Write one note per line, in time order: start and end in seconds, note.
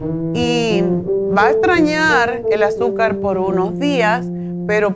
0.00 0.67 E3
0.69 1.03 F3
1.05 1.38 G3
1.38 1.73 A3
1.75 2.08 F3
2.08 2.42 A#3
2.42 2.76 A3
2.76 3.44 G3
3.44 4.82 F3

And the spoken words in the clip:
Y va a extrañar el azúcar por unos días, pero